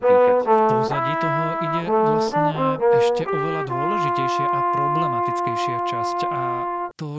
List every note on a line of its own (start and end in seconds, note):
0.01 0.44 B3
0.44 0.90 A3
0.91 1.84 E4
1.86 2.31 A3
2.31 2.54 D4
2.56 2.78 C4
2.78 3.24 A#3
3.25 3.69 G4
3.69 6.91 F4